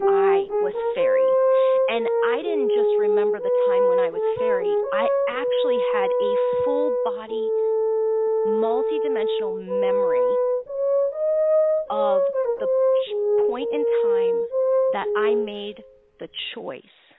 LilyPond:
\new Staff \with { instrumentName = "horn" } { \time 4/4 \tempo 4 = 124 g'4 gis'8 ais'8 c''2 | ais'4 gis'2 b'4~ | b'8 a'8 b'8 gis'8 cis''4 b'4~ | b'2. a'4~ |
a'1 | b'2 cis''4 dis''4~ | dis''8 cis''4 c''16 ais'16 c''4 gis'4 | ais'2 c''4 gis'4 | }